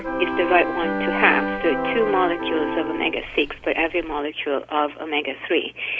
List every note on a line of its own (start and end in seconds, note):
0.00 0.81 C3
0.00 0.79 E4
0.00 3.20 G4
0.00 0.80 C5
0.79 1.60 G3
0.79 1.58 D4
0.79 1.59 B4
1.59 2.37 E3
1.59 2.00 C4
1.59 2.37 C5
2.01 2.35 D4
2.35 3.16 C3
2.35 3.14 E4
2.35 3.16 A4